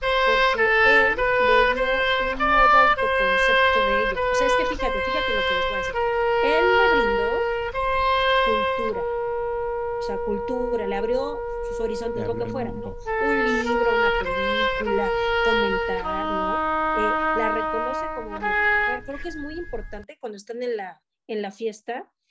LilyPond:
\new Staff \with { instrumentName = "oboe" } { \time 4/4 \tempo 4 = 101 c''4 a'4 b'4 c''4 | d''4 c''2 b'4 | c''2 ais'2~ | ais'4 c''2 ais'4~ |
ais'1~ | ais'2 a'4 ais'4 | c''4 ais'2 dis'4~ | dis'2. gis'4 | }